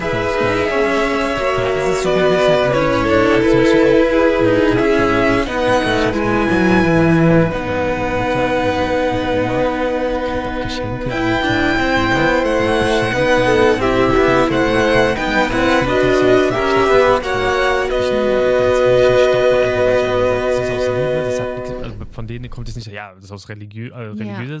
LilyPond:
<<
  \new Staff \with { instrumentName = "violin" } { \time 4/4 \tempo 4 = 88 e''2. d''4 | cis''4 b'2 e''4 | fis''4 gis''2 fis''4~ | fis''1~ |
fis''16 g''2 fis''4.~ fis''16~ | fis''16 e''4 fis''4 g''8 fis''8 dis''8.~ | dis''16 e''4 fis''4 dis''4.~ dis''16~ | dis''1 | }
  \new Staff \with { instrumentName = "violin" } { \time 4/4 b'4 cis''2 b'4~ | b'8 a'4. gis'2 | b'1~ | b'1~ |
b'4~ b'16 c''2 b'8 a'16~ | a'16 g'4 c''4 b'4.~ b'16~ | b'16 ais'8 b'8 cis''4 b'4.~ b'16~ | b'1 | }
  \new Staff \with { instrumentName = "viola" } { \time 4/4 gis'2 fis'2 | e'1 | dis'4 e'2 dis'4~ | dis'1~ |
dis'16 e'2. dis'8.~ | dis'16 e'2 dis'8 e'8 fis'8.~ | fis'16 g'4 fis'2~ fis'8.~ | fis'1 | }
  \new Staff \with { instrumentName = "cello" } { \time 4/4 e'8 dis'8 cis'4 ais4 b4 | cis'8 d'8 e'4. dis'8 cis'4 | b8 a8 gis8 fis8 e4 b4~ | b1~ |
b16 e'8 d'8 c'8 b8 a4 b8.~ | b16 c'8 b8 a4 b8 c'8 d'8.~ | d'16 cis'8 b8 ais4 b4.~ b16~ | b1 | }
>>